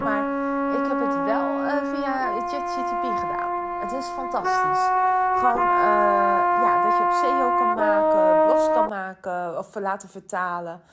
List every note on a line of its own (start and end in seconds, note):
0.00 2.21 C#4
2.21 4.43 F4
4.43 5.55 F#4
5.57 7.77 F4
7.77 8.88 D#4